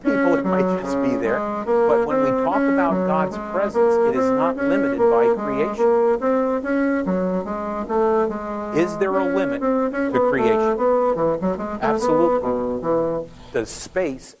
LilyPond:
\new Staff \with { instrumentName = "bassoon" } { \time 4/4 \tempo 4 = 145 cis'4 fis4 cis4 gis4 | ais4 c'4 cis'4 fis4 | gis4 ais4 c'4 cis'4 | ais4 gis4 ais4 c'4 |
cis'4 fis4 gis4 a4 | gis2 cis'4~ cis'16 c'8. | cis'8 b8 a4 b4 e8 fis8 | gis8 a8 b4 b,4 e4 | }